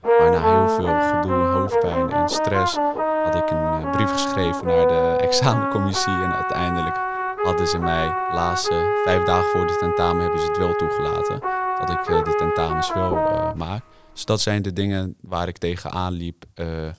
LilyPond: \new Staff \with { instrumentName = "trombone" } { \time 4/4 \tempo 4 = 142 ais4 a4 d'4 c'4 | ais8 c'8 d'8 dis'8 f'8 d'8 dis'4~ | dis'4 cis'2 b4~ | b4 cis'4 fis'2~ |
fis'4. gis'4 fis'4.~ | fis'8 gis'2.~ gis'8~ | gis'2. fis'4~ | fis'8 gis'16 a'16 gis'4 fis'8 e'8 dis'4 | }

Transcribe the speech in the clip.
Maar na heel veel gedoe, hoofdpijn en stress had ik een brief geschreven naar de examencommissie en uiteindelijk hadden ze mij laatste vijf dagen voor de tentamen hebben ze het wel toegelaten. Dat ik de tentamens wel maak. Dus dat zijn de dingen waar ik tegenaan liep.